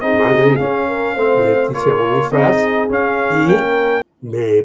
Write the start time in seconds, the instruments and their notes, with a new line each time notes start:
0.00 tuba C4, trombone D#4, horn G#4, trumpet D#5
0.55 trombone C#4, tuba C#4, trumpet F5
0.87 horn A#4
1.14 tuba A3, trombone C4, horn C5
1.73 tuba A#3, trombone F4, horn A#4, trumpet C#5
2.30 tuba C4, trombone D#4, horn G#4, trumpet D#5
2.88 trombone C#4, tuba C#4, trumpet F5
3.46 tuba A#3, horn A#4, trumpet G5